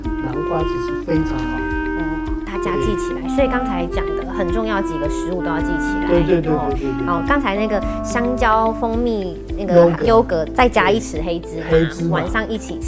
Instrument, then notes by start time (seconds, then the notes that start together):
clarinet
0.00 D#4
0.31 F4
1.05 D#4
2.51 F4
3.20 C4
3.88 G4
4.31 F4
4.64 E4
5.35 D4
6.41 B3
6.79 C#4
7.51 A3